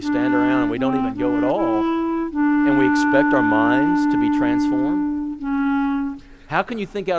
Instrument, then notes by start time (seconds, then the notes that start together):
clarinet
0.00 D4
0.74 C4
1.13 D4
1.54 E4
2.30 D4
5.38 C#4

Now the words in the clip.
stand around, and we don't even go at all. And we expect our minds to be transformed. How can you think out